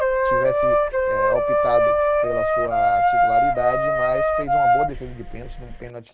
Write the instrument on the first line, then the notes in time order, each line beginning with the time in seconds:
flute
0.00 C5
0.44 D5
0.92 C5
1.34 D5
2.23 D#5
2.69 F5
3.55 D#5
4.46 F5